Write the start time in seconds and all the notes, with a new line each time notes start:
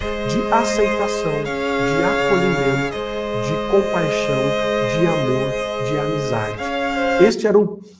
0.00 G#3 G#4 C5 D#5
1.45 C#4 C#5 F5
2.19 C#3
2.91 G#3 C5 D#5
6.57 C#4 C#5 F5
6.95 C5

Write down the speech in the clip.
de aceitação, de acolhimento, de compaixão, de amor, de amizade. Este era o,